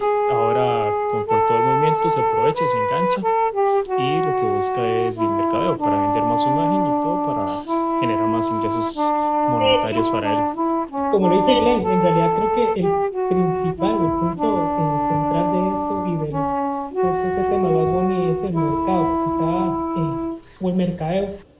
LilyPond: \new Staff \with { instrumentName = "saxophone" } { \time 4/4 \tempo 4 = 94 gis'2 a'2 | b'4 a'8 g'8 fis'2 | e'4 d'2. | e'2 d'4. e'8 |
d'8 e'8 cis'8 d'4 a'4. | g'8 fis'4 e'4 d'4.~ | d'4. cis'4 fis'4.~ | fis'4 e'2. | }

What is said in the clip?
Ahora, con, por todo el movimiento, se aprovecha, se engancha y lo que busca es de mercadeo para vender más su imagen y todo para generar más ingresos monetarios para él. Como lo dice Glenn, en realidad creo que el principal o el punto eh, central de esto y del, creo que ese tema Bad Bunny es el mercado, porque estaba, eh, o el mercadeo,